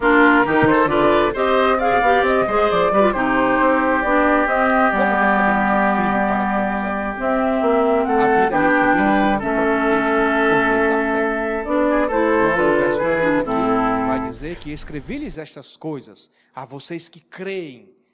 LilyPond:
<<
  \new Staff \with { instrumentName = "flute" } { \time 4/4 \tempo 4 = 134 ais'4. c''8 d''4 dis''4 | f''4 dis''4 d''4 c''4~ | c''4 d''4 dis''4 d''4~ | d''1 |
e''2 fis''4 g''4~ | g''4 e''2.~ | e''2 d''4 c''4 | b'2 a'2 | }
  \new Staff \with { instrumentName = "oboe" } { \time 4/4 f'4 g'8 a'8 b'4 c''4 | d''4. c''4 b'8 g'4~ | g'1~ | g'1~ |
g'2 a'4 g'4 | b'4 a'2.~ | a'2~ a'8 gis'8 a'4~ | a'4 gis'4 e'2 | }
  \new Staff \with { instrumentName = "clarinet" } { \time 4/4 d'4 dis'4 f'4 g'4 | gis'8 g'4 gis'4 g'16 f'16 dis'4~ | dis'4 d'4 c'4 b4~ | b1 |
c'2. d'4~ | d'4 cis'2.~ | cis'2 d'4 e'4 | f'4 e'8 d'8 c'2 | }
  \new Staff \with { instrumentName = "bassoon" } { \time 4/4 ais4 dis4 d4 c'4~ | c'8 b8 c'8 gis8 f8 g8 c4 | c'4 b4 c'4 g4~ | g1 |
c'4 ais4 a4 b4 | g4 a2.~ | a2 b4 a4 | d4 e4 a,2 | }
>>